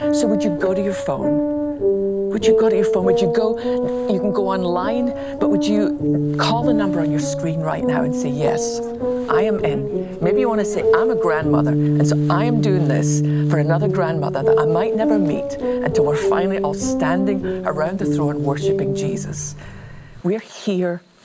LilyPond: \new Staff \with { instrumentName = "tuba" } { \time 4/4 \tempo 4 = 100 d'4 cis'4 d'4 g4 | a4 ais4 b2 | cis'4 d'4 d4 d'4 | cis'4 b4 ais4 b8 a8 |
gis8 fis8 gis4 a4 d4~ | d2. fis4 | a4 d'8 cis'8 b8 a8 g4 | c'4 fis4 d4 g4 | }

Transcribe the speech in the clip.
So, would you go to your phone? Would you go to your phone? Would you go? You can go online, but would you call the number on your screen right now and say, Yes, I am in. Maybe you want to say, I'm a grandmother, and so I am doing this for another grandmother that I might never meet until we're finally all standing around the throne worshiping Jesus. We're here